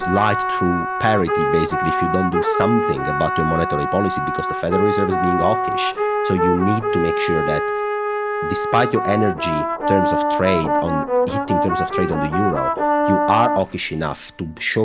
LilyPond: \new Staff \with { instrumentName = "trombone" } { \time 4/4 \tempo 4 = 141 fis'2. gis'4 | fis'4. gis'16 a'16 gis'4 fis'4~ | fis'2. gis'4 | fis'2 gis'4 a'8 fis'8 |
gis'1~ | gis'4 fis'4 e'4 d'4~ | d'8 e'8 d'8 cis'8 b8 cis'8 d'8 fis'8 | g'8 cis'8 fis'8 e'8 d'2 | }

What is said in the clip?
slide through parity basically if you don't do something about your monetary policy because the federal reserve is being hawkish. So you need to make sure that despite your energy terms of trade on hitting terms of trade on the euro you are hawkish enough to show